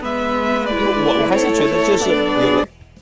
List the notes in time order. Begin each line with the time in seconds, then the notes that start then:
0.00 G#3 B3 B4 E5
0.65 E4 D5
1.33 A3 A4 C#5
1.98 B3 D5
2.05 D4
2.33 G#4